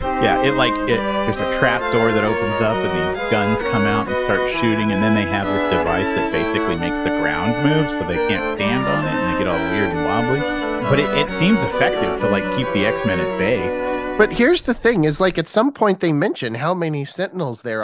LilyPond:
<<
  \new Staff \with { instrumentName = "violin" } { \time 4/4 \tempo 4 = 133 c''2 d''4 dis''4 | f''4 cis''4 dis''4 f''4 | fis''4 dis''4 gis''2 | e''4 a''4 g''8 fis''4.~ |
fis''2 g''4 ais''4 | a''4 g''4 fis''2 | e''4 fis''4 d''4 b'4 | cis''2 b'2 | }
  \new Staff \with { instrumentName = "flute" } { \time 4/4 g'4 c''4 b'4 c''4~ | c''4 ais'2 b'4 | cis''4 b'2. | gis'4 a'4 cis''4 a'4~ |
a'2 ais'8 c''8 d''4 | c''4 ais'8 a'4. b'4~ | b'4 ais'4 fis'4 b'4~ | b'4 ais'4 fis'2 | }
  \new Staff \with { instrumentName = "cello" } { \time 4/4 dis'2 g'2 | f'2 fis'4 gis'4 | cis'4 fis'4 e'2 | b4 e'2 d'4~ |
d'2. g'8 f'8 | dis'4 e'4 d'2 | cis'8 b8 cis'4 b8 cis'8 d'4 | g'4 fis'8 e'8 d'2 | }
  \new Staff \with { instrumentName = "bassoon" } { \time 4/4 c'4 gis4 g4 c'4 | a4 ais8 gis8 fis4 gis4 | ais4 b4 e4 e'4 | d'4 cis'4 a4 d'4~ |
d'2 ais8 a8 g4 | c'4 cis'4 d'4 b8 a8 | g4 fis4 b8 a8 g8 fis8 | e4 fis4 b,2 | }
>>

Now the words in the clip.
Yeah. It like it there's a trap door that opens up and these guns come out and start shooting. And then they have this device that basically makes the ground move so they can't stand on it and they get all weird and wobbly. But it, it seems effective to like keep the X-Men at bay. But here's the thing: is like at some point they mention how many Sentinels there